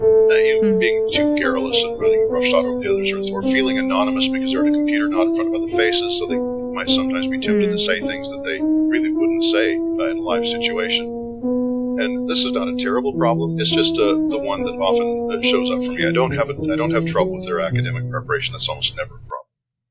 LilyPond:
\new Staff \with { instrumentName = "tuba" } { \time 4/4 \tempo 4 = 105 a2 d'8 c'8 ais8 a8 | b4 g4 c'2 | d'4 e'4 f'4 b4 | c'4 gis4 cis'4 dis'4 |
e'2 ais2 | b2. e4 | e'8 dis'8 cis'8 b8 ais4 b4 | e8 cis8 dis8 e8 fis4 b,4 | }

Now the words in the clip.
uh, you mm. being too garrulous and running roughshod over the others, or, or, feeling anonymous because they're at a computer, not in front of other faces, so they might sometimes be tempted mm. to say things that they really wouldn't say uh, in a live situation. And this is not a terrible problem. It's just uh, the one that often uh, shows up for me. I don't have a, I don't have trouble with their academic preparation. That's almost never a problem.